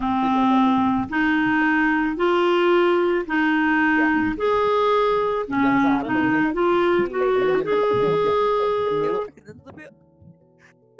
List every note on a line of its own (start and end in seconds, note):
0.00 1.08 C4
1.09 2.16 D#4
2.16 3.25 F4
3.26 4.35 D#4
4.36 5.45 G#4
5.47 6.01 C#4
6.04 6.53 D#4
6.53 7.08 F4
7.10 7.63 F#4
7.63 9.26 G#4